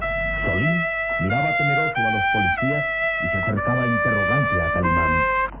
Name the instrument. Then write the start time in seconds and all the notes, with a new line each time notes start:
trumpet
0.00 E5
1.29 F5
1.94 G5
2.57 E5
3.56 D5
4.82 C5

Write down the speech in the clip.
Solín miraba temeroso a los policías y se acercaba interrogante a Calimán.